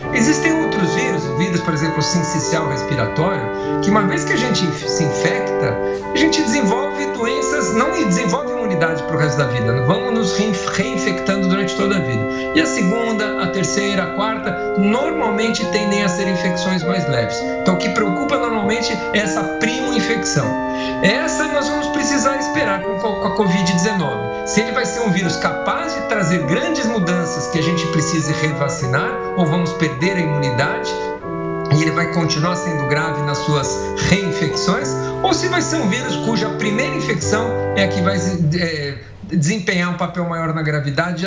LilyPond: <<
  \new Staff \with { instrumentName = "trumpet" } { \time 4/4 \tempo 4 = 50 d''4 cis''4 b'4 a'4 | g'4 b'4 c''4 d''4~ | d''4 e''2. | f''4 gis''4 f''2 |
g''4 a''2 ais''8 a''8 | g''4 fis''8 e''8 d''4 cis''8 d''16 e''16 | cis''4 b'4 cis''4 d''8 cis''8 | b'4 a'2 g'4 | }
  \new Staff \with { instrumentName = "horn" } { \time 4/4 fis'8 g'8 a'4. g'4 fis'8 | d'4 g'4 fis'8 e'8 d'4 | g'1 | gis'8 ais'8 c''4 d''8 dis''8 ais'4~ |
ais'4 dis''4 d''2 | b'4 cis''4. b'4 ais'16 b'16 | ais'4 b'8 a'8 g'4 a'4~ | a'8 g'4. fis'4 d'4 | }
  \new Staff \with { instrumentName = "trombone" } { \time 4/4 a4. d'2~ d'8 | b4 d'4 c'4 b4~ | b4 c'2.~ | c'4 f'8 dis'8 ais'4 f'8 d'8 |
dis'8 g'4. fis'4 g'8 fis'8 | e'4 cis'4 d'8 fis'8 g'8 cis'8 | fis'8 e'8 d'4 e'4 d'4~ | d'8 e'16 f'16 e'4 d'8 c'8 b4 | }
  \new Staff \with { instrumentName = "tuba" } { \time 4/4 d8 e8 fis4 g4 d4 | g2 a4 b4 | g4 c'2. | gis8 g8 f4 ais8 c'8 d'8 ais8 |
dis'8 d'8 c'4 d'4 g4 | gis4 ais4 b4 e4 | fis4 g8 fis8 e4 fis4 | g4 c4 d4 g,4 | }
>>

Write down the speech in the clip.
Existem outros vírus, o vírus, por exemplo, sincicial respiratório, que uma vez que a gente se infecta, a gente desenvolve doenças, não desenvolve imunidade para o resto da vida, vamos nos reinfectando durante toda a vida. E a segunda, a terceira, a quarta, normalmente tendem a ser infecções mais leves. Então, o que preocupa normalmente é essa primo infecção. Essa nós vamos precisar esperar com a Covid-19. Se ele vai ser um vírus capaz de trazer grandes mudanças que a gente precise revacinar, ou vamos perder a imunidade, e ele vai continuar sendo grave nas suas reinfecções, ou se vai ser um vírus cuja primeira infecção é a que vai é, desempenhar um papel maior na gravidade e